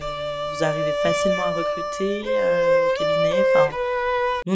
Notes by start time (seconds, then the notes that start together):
0.00 D5
2.24 C5
2.96 D5
3.32 C5
3.71 B4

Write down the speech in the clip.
vous arrivez facilement à recruter au cabinet? Enfin, nous,